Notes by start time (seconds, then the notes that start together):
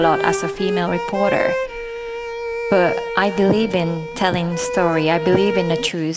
0.00 G4
0.57 G#4
0.85 A#4
1.13 C5
1.67 A#4
4.50 B4
5.05 A#4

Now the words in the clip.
lot as a female reporter. But I believe in telling story. I believe in the truth,